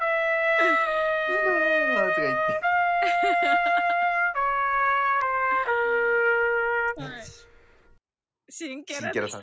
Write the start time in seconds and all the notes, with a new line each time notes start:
0.00 E5
0.86 D#5
2.62 F5
4.34 C#5
5.21 C5
5.66 A#4